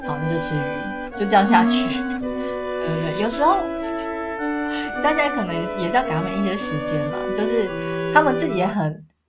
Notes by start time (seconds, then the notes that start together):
0.00 B3 D4 B4 G5
1.10 A#3 C#4 C#5 F#5
1.64 E5
1.92 F#5
2.20 B3 F#4 B4 D5
3.30 C#4 E4 E5
3.81 A4
4.37 D4 F#5
4.94 B3 D5
5.45 G#3 B4 E5
5.99 A#3 C#4 C#5
6.56 B3 D4 D5
7.09 F#4 B4
7.64 E3 G4 C#5
8.18 D5
8.47 E5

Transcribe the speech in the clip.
好，那就吃鱼，就这样下去。嗯、对对对，有时候。大家可能也是要给他们一些时间嘛，就是他们自己也很、